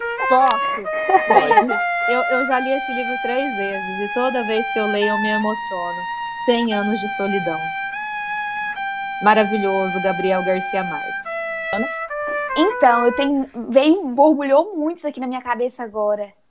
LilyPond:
\new Staff \with { instrumentName = "trumpet" } { \time 4/4 \tempo 4 = 144 ais'8 c''8 cis''4 dis''2 | f''2 g''2~ | g''4 gis''2 g''4 | a''4 ais''2. |
g''2. gis''4~ | gis''4 g''2.~ | g''2. e''4~ | e''4 d''4 c''8 b'4. | }